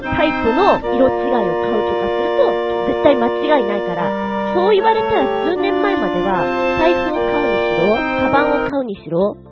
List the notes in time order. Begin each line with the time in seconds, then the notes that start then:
0.00 C4 D#4 C5 G5
0.44 A5
0.80 A#3 F4 D5 A#5
3.96 G3 A#4
4.74 A3 A4 C#5
5.13 G4
5.53 D4 F4 D5
6.33 C4 C5 A5
7.13 A#3 D5 G5
7.91 C4 D#4 C5
8.31 A#4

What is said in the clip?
タイプの色違いを買うとかすると、絶対間違いないから、そう言われたら数年前までは、財布を買うにしろ、カバンを買うにしろ、